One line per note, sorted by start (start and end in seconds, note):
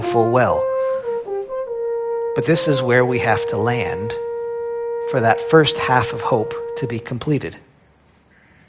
0.02 0.43 F4
0.45 1.03 C5
1.03 1.24 A#4
1.26 1.47 G4
1.48 1.66 C5
1.66 2.50 A#4
2.51 2.93 C5
2.96 7.14 A#4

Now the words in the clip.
full well. But this is where we have to land for that first half of hope to be completed.